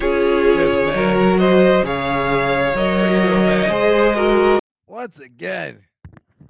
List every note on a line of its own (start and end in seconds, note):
0.00 0.93 C#4
0.00 0.92 F4
0.00 0.92 G#4
0.00 1.37 C#5
0.93 1.82 F#3
0.93 1.83 F#4
0.93 1.39 A#4
1.38 1.85 C5
1.38 1.84 D#5
1.82 2.73 C#3
1.82 2.76 G#4
1.82 3.69 C#5
1.82 2.76 F5
2.73 3.66 F#3
2.73 3.68 A#4
2.73 4.59 D#5
3.68 4.59 G#3
3.68 4.15 G#4
3.68 4.15 C5
4.15 4.59 F#4
4.15 4.59 A#4